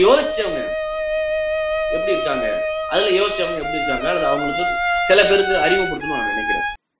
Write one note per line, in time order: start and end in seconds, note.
0.00 3.60 D#5
3.61 4.00 F5
4.00 4.37 D#5
4.37 5.17 F5
5.19 5.99 F#5
6.00 6.76 G#5